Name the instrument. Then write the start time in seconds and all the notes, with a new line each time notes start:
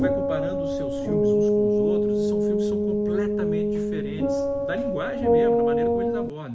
tuba
0.00 C#4
1.05 G#3
4.19 C#4
5.22 A#3